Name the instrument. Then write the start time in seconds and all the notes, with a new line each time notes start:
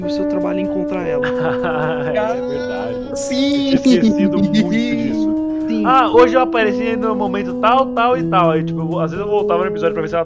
tuba
0.00 D4
1.01 B3
3.05 C#4
4.06 D4
5.08 D#4
6.12 E4
6.59 B3
8.12 E3
9.14 G#3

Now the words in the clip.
o seu trabalho é encontrar ela. é verdade. Sim! Eu tinha esquecido muito disso. Sim, Ah, hoje eu apareci no momento tal, tal e tal. Aí, tipo, eu- às vezes eu voltava no episódio pra ver se ela